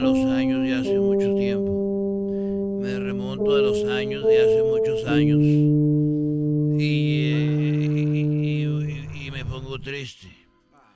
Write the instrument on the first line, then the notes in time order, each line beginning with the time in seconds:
tuba
0.00 C4
0.83 G3
3.37 G#3
4.21 A3
5.06 D3